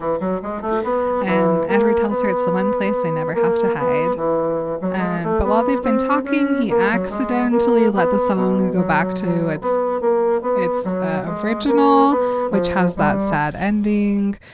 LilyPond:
\new Staff \with { instrumentName = "bassoon" } { \time 4/4 \tempo 4 = 144 e8 fis8 gis8 a8 b4 e4 | ais4 b2. | ais4 b4 e4. fis8 | gis8 a8 b4 c'4 cis'4 |
ais8 fis8 gis4 ais4 b4 | b,4 fis2 b4 | ais4 b4 fis4 gis4 | ais4 b4 f4 g4 | }